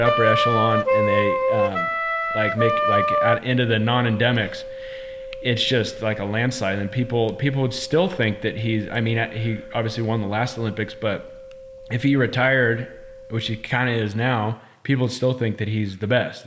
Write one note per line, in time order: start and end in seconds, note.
0.03 0.85 D5
0.85 1.70 C5
1.73 2.56 E5
2.56 3.39 D5
3.39 13.68 C5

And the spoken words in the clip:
upper echelon and they um, like make like out into the non-endemics, it's just like a landslide. And people people would still think that he's. I mean, he obviously won the last Olympics, but if he retired, which he kind of is now, people would still think that he's the best.